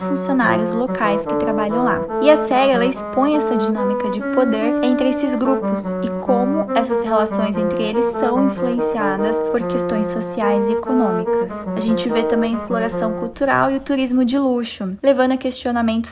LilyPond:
\new Staff \with { instrumentName = "bassoon" } { \time 4/4 \tempo 4 = 144 fis4 f4 fis8 e8 d4 | e4 a4 gis8 fis8 gis4 | a4 b4 cis'4 d'4~ | d'4 a8 g8 fis4 g4 |
c'8 ais8 a8 g8 f4 ais8 a8 | g8 f8 dis8 d8 dis4 f4~ | f4 ais4 a4 ais8 gis8 | fis8 f8 dis4 gis8 fis8 f4 | }